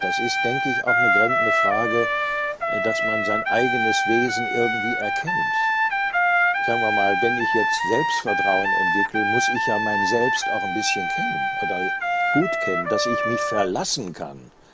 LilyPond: \new Staff \with { instrumentName = "trumpet" } { \time 4/4 \tempo 4 = 140 g''2 f''4 e''4 | d''2 e''2 | g''2 fis''4.~ fis''16 g''16~ | g''16 a''4. g''8 f''4 g''8.~ |
g''4~ g''16 a''4 ais''4 g''8.~ | g''16 a''4 g''4 a''4.~ a''16~ | a''16 g''2.~ g''8. | f''4 e''4 d''2 | }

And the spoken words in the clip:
Das ist, denke ich, auch eine, eine Frage, äh, dass man sein eigenes Wesen irgendwie erkennt. Sagen wir mal, wenn ich jetzt Selbstvertrauen entwickle, muss ich ja mein Selbst auch ein bisschen kennen oder gut kennen, dass ich mich verlassen kann.